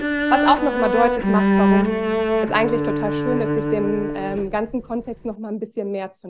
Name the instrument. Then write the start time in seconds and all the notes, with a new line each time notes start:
cello
0.00 D4
0.57 B3
1.22 G3
1.85 A3
2.48 D3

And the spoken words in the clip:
Was auch nochmal deutlich macht, warum es eigentlich total schön ist, sich dem ähm, ganzen Kontext nochmal ein bisschen mehr zu